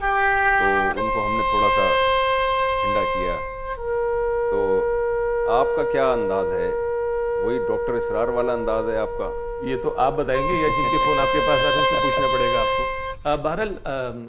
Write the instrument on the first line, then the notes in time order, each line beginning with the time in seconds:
oboe
0.00 G4
0.96 C5
3.77 A#4
10.33 C5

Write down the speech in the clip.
تو ان کو ہم نے تھوڑا سا ٹھنڈا کیا تو آپ کا کیا انداز ہے وہی ڈاکٹر اسرار والا انداز ہے آپ کا یہ تو آپ بتائیں گے یا جن کے فون آپ کے پاس آ رہے ہیں پوچھنا پڑے گا آپ کو بہرحال